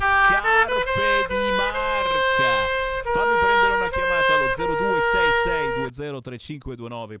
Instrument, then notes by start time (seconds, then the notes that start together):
oboe
0.00 G4
0.43 A4
0.68 B4
0.85 C5
1.29 B4
1.73 C5
3.05 A#4
3.92 C5
4.58 A#4